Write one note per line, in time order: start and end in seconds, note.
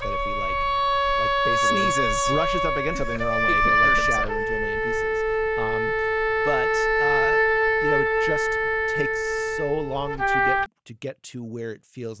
0.00 3.19 C#5
3.19 4.26 D5
4.28 10.17 A4
10.18 10.66 G4